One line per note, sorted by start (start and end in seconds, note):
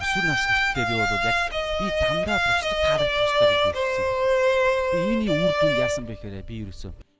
0.00 0.74 G5
0.74 1.49 F5
1.51 2.26 D#5
2.27 2.61 F5
2.61 2.98 D#5
2.98 3.73 D5
3.74 5.24 C5
5.26 6.01 D5